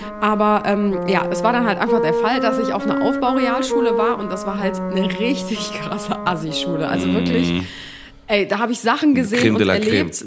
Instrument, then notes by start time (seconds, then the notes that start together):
bassoon
0.00 G#3
0.90 F3
1.85 A#3
2.30 C4
2.77 C#4
3.24 C4
3.68 A#3
4.15 G#3
4.59 F#3
5.53 G#3
6.45 C#3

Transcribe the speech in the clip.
Aber ähm, ja, es war dann halt einfach der Fall, dass ich auf einer Aufbaurealschule war und das war halt eine richtig krasse Assi-Schule. Also wirklich, ey, da habe ich Sachen gesehen Creme und erlebt.